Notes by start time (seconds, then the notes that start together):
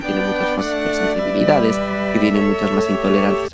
0.00 B3 D4 D5 G5
0.59 A3 F#5
1.17 G3 B4 E5
2.31 A3 A4 C#5
2.91 G4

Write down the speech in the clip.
tiene muchas más hipersensibilidades, que tiene muchas más intolerancias